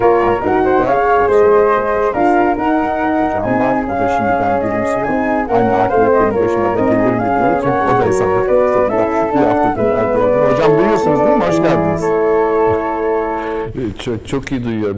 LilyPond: <<
  \new Staff \with { instrumentName = "flute" } { \time 4/4 \tempo 4 = 140 cis''4 fis''4 f''4 dis''4~ | dis''4 f''4 fis''2 | gis''4 f''4.~ f''16 dis''4 gis''16~ | gis''8. fis''4 f''8 dis''8 cis''4 dis''16~ |
dis''8. f''4 fis''4 cis''4 d''16~ | d''8. e''4 fis''4 e''4 d''16~ | d''8. cis''4 d''2~ d''16 | cis''1 | }
  \new Staff \with { instrumentName = "flute" } { \time 4/4 ais'4. c''8 cis''4 c''4~ | c''4 ais'2. | gis'1~ | gis'8. ais'4 c''4 ais'4~ ais'16~ |
ais'16 gis'4. cis''4 ais'4 b'16~ | b'8. a'2 b'4~ b'16~ | b'8. a'2 gis'4~ gis'16 | a'1 | }
  \new Staff \with { instrumentName = "horn" } { \time 4/4 f'4 fis'4 gis'2~ | gis'4 f'4 dis'2~ | dis'4 cis'2~ cis'8. dis'16~ | dis'8. cis'4 c'4 f'4 dis'16~ |
dis'8. cis'2 fis'4~ fis'16~ | fis'8. e'4 d'4 b4~ b16~ | b8. e'4 d'4 e'4~ e'16~ | e'1 | }
  \new Staff \with { instrumentName = "tuba" } { \time 4/4 ais4 dis'4 cis'4 gis4~ | gis4 d'4 dis'2 | c'4 cis'2~ cis'8. c'16~ | c'8. ais4 a4 ais4 c'16~ |
c'8. cis'8 b8 ais8 gis8 fis4 b16~ | b8. cis'4 d'4 gis4~ gis16~ | gis8. a4 b4 e4~ e16 | a1 | }
>>